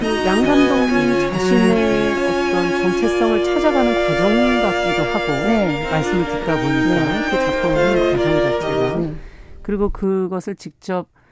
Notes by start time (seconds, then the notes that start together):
0.00 D#4 F#4 D#5 A#5
0.44 B3 G#5
0.88 C#4 F4 C#5
1.32 F#3 F#4 A#5
1.73 C#4 F4 G#5
3.01 A#3 D5
3.45 F5
5.58 D4 A#4
5.82 C4 D#4
6.01 D4 F4
6.20 A#3 D4
6.44 D#4 G5
7.12 D4
7.30 C4 C5
7.54 A#3
7.72 A3 F4 F5
7.95 D#5
8.15 A#3 A#4 D5
8.59 D#3 G4 D#5